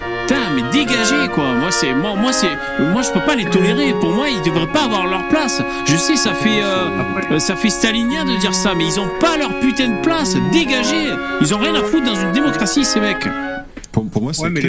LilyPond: <<
  \new Staff \with { instrumentName = "oboe" } { \time 4/4 \tempo 4 = 141 d''4. dis''8 f''4 d''4~ | d''4 dis''4 f''4 fis''4 | gis''4 ais''2 gis''4~ | gis''1~ |
gis''2. ais''4~ | ais''2 gis''2 | ais''4 gis''8 fis''8 f''4 dis''4 | cis''2 dis''4 e''8 fis''8 | }
  \new Staff \with { instrumentName = "oboe" } { \time 4/4 ais'2 c''4 ais'4~ | ais'4 gis'2 ais'4 | cis''1~ | cis''1~ |
cis''1~ | cis''1~ | cis''4 c''4 cis''4 c''4 | gis'4 fis'4 gis'2 | }
  \new Staff \with { instrumentName = "horn" } { \time 4/4 f'1~ | f'4 dis'4 cis'2 | gis'2 fis'4 f'4~ | f'1~ |
f'2. fis'4~ | fis'2. f'4 | fis'8 f'8 dis'4 f'8 fis'8 gis'4 | e'2 dis'4 cis'4 | }
  \new Staff \with { instrumentName = "cello" } { \time 4/4 ais,4 ais4 a4 ais4~ | ais4 c'4 cis'4 ais4 | f4 fis8 gis8 ais8 c'8 cis'4~ | cis'1~ |
cis'2. fis4~ | fis8 gis8 ais8 b8 cis'4 cis4 | fis4 gis4 cis'4 gis4 | cis'8 b8 ais4 c'4 cis'4 | }
>>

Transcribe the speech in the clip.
Putain, mais dégagez quoi. Moi c'est moi moi c'est moi je peux pas les tolérer. Pour moi, ils devraient pas avoir leur place. Je sais ça fait euh, euh, ça fait stalinien de dire ça, mais ils ont pas leur putain de place. Dégagez. Ils ont rien à foutre dans une démocratie ces mecs. Pour, pour moi, c'est Ouais, mais les